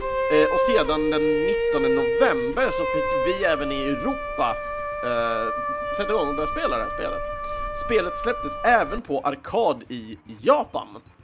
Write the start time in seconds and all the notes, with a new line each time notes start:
0.00 C5
0.84 A#4
2.56 C5
3.41 D5